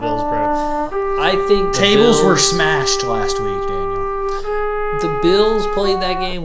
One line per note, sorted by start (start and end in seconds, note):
0.00 0.91 D4
0.91 4.42 G4
4.43 5.83 G#4
5.83 6.29 F#4